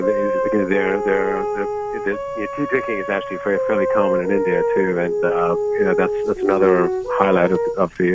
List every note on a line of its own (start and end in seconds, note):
0.00 0.70 C5
0.70 2.10 G#4
2.10 3.52 C#5
3.53 4.23 C5
4.23 4.94 A#4
4.94 6.35 G#4
6.35 7.04 F#4
7.04 7.40 B4
7.40 7.76 A#4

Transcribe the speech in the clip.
they, again they're they're, they're, they're you know, tea drinking is actually very fairly common in India too, and uh, you know that's that's another highlight of the of the,